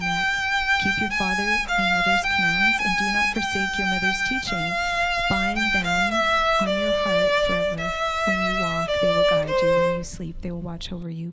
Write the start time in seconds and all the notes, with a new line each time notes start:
0.00 G5
1.10 G#5
1.68 F5
2.23 G5
2.78 G#5
3.34 G5
4.46 F5
5.55 G5
5.84 F5
6.11 E5
6.66 D5
7.77 E5
8.87 D5
9.47 C5